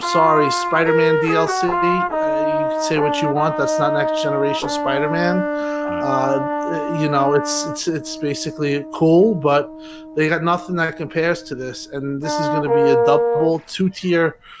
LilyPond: \new Staff \with { instrumentName = "trombone" } { \time 4/4 \tempo 4 = 142 f'2 ais'4 gis'8 fis'8 | f'4 dis'2 d'4 | dis'2. d'4~ | d'1~ |
d'2~ d'8 dis'4.~ | dis'1~ | dis'1~ | dis'4 d'4 ais2 | }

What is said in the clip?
sorry, Spider-Man DLC. Uh, you can say what you want. That's not next generation Spider-Man. Uh, you know, it's it's it's basically cool, but they got nothing that compares to this. And this is going to be a double two-tier